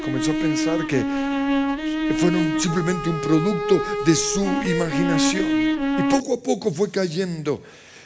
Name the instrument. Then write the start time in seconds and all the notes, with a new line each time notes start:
viola
0.00 D#4
0.92 C#4
1.77 D#4
2.66 G#4
4.42 C#4
4.64 A#4
4.89 C#4
5.33 D#4
5.77 C#4